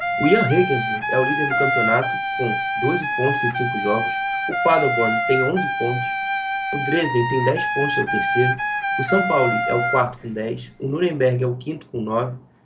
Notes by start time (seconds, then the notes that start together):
0.00 F5
0.49 G5
1.01 G#5
1.50 F5
2.01 G5
3.02 G#5
3.54 G5
4.51 F5
5.55 G5
7.02 A#5
7.55 G#5
8.06 G5
8.57 G#5
8.82 G5
9.07 F5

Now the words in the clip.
O Ian Regensburg é o líder do campeonato com 12 pontos em 5 jogos. O Paderborn tem 11 pontos. O Dresden tem 10 pontos, é o terceiro. O São Paulo é o quarto com 10. O Nuremberg é o quinto com 9.